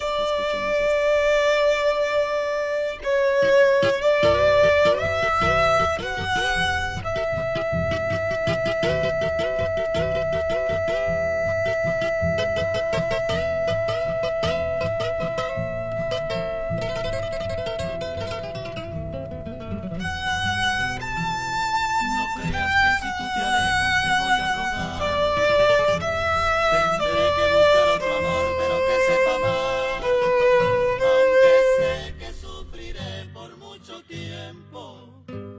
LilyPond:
\new Staff \with { instrumentName = "violin" } { \time 4/4 \tempo 4 = 60 d''2. cis''4 | d''4 e''4 fis''4 e''4~ | e''1~ | e''1~ |
e''1 | fis''4 a''4. g''8 fis''4~ | fis''4 d''4 e''4 d''4 | c''2 b'4 c''4 | }